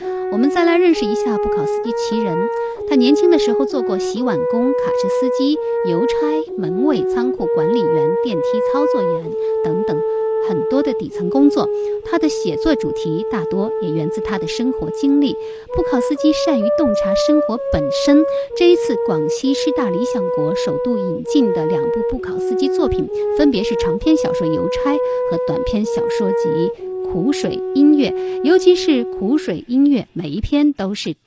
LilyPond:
\new Staff \with { instrumentName = "horn" } { \time 4/4 \tempo 4 = 65 fis'4 gis'4 ais'4 gis'4 | fis'8 b'4. ais'4 fis'4 | ais'4 b'4 a'2 | gis'4 a'2.~ |
a'4 b'8 cis''8 d''4 cis''4 | ais'4 b'2 ais'4 | fis'4 gis'8 ais'8 b'2 | ais'4 fis'2. | }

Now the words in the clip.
我们再来认识一下布考斯基其人。他年轻的时候做过洗碗工、卡车司机、邮差、门卫、仓库管理员、电梯操作员等等。很多的底层工作，他的写作主题大多也源自他的生活经历。布考斯基善于洞察生活本身。这一次，广西师大理想国首度引进的两部布考斯基作品，分别是长篇小说《邮差》和短篇小说集《苦水音乐》。尤其是《苦水音乐》，每一篇都是。